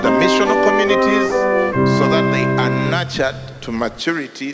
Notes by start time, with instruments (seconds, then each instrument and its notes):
0.00 tuba C4, trombone D#4, horn G4, trumpet C5
0.43 tuba B3, trombone D4, trumpet D5
0.86 trombone C4, tuba C4, trumpet D#5
1.29 tuba G3, trombone B3, trumpet D5
1.50 horn F4
1.72 tuba C3, trombone G3, horn E4, trumpet C5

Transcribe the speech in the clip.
the missional communities so that they are nurtured to maturity